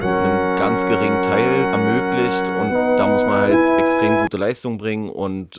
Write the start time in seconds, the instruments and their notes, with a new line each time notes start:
0.00 tuba F#3, trombone C#4, horn A#4, trumpet F#5
2.69 tuba B3, trombone D#4, horn B4
3.49 trombone E4, tuba E4, trumpet G#5